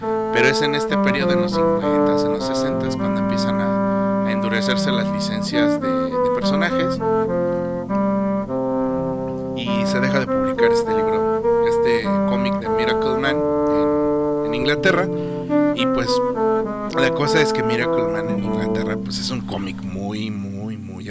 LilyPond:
\new Staff \with { instrumentName = "bassoon" } { \time 4/4 \tempo 4 = 101 a4. g8 f8 e8 d4 | c4 g2.~ | g4~ g16 d'8 c'8 b8 g8 c'8 a16~ | a16 f4 g4 c4.~ c16~ |
c16 g4 c'8 ais8 a4 ais8.~ | ais16 g4 a4 d4.~ d16~ | d2 d'8 c'8 b8 a8 | gis8 e8 a4 e4 a,4 | }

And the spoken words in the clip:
pero es en este periodo en los 50, en los 60 cuando empiezan a, endurecerse las licencias de, personajes y se deja de publicar este libro, este cómic de Miracle Man en en Inglaterra. Y pues la cosa es que Miracle Man en Inglaterra pues es un cómic muy, muy, muy